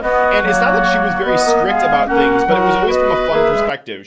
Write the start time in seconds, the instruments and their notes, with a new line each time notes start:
0.00 bassoon B3, clarinet B3, oboe F#4, flute D#5
0.42 bassoon F#3, clarinet A#3, flute C#5
1.22 bassoon B3, clarinet B3, flute D#5
1.45 bassoon A#3
1.67 bassoon G#3, oboe G#4, flute F5
2.04 bassoon A#3, clarinet C#4, oboe F#4, flute F#5
2.47 bassoon F#3, clarinet F#4, oboe A#4
2.86 bassoon B3, oboe B4, flute D#5
3.29 bassoon A#3, clarinet G#4, flute E5
3.53 bassoon G#3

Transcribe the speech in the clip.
and it's not that she was very strict about things, but it was always from a fun perspective.